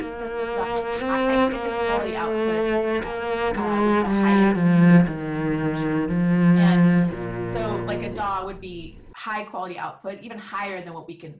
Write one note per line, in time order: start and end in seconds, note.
0.00 1.00 A#3
1.00 1.51 C4
1.51 2.01 A#3
2.01 3.02 A3
3.03 3.54 A#3
3.55 4.05 G#3
4.05 4.55 G3
4.55 5.06 F3
5.07 6.08 D#3
6.08 7.10 F3
7.11 8.13 A#2